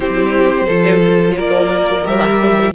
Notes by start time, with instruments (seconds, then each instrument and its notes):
0.00 cello C4, viola E4, violin G4 C5
0.65 cello F3, viola F4, violin A4
1.36 cello A#3, violin A#4 D5
2.03 cello G3, viola G4, violin E5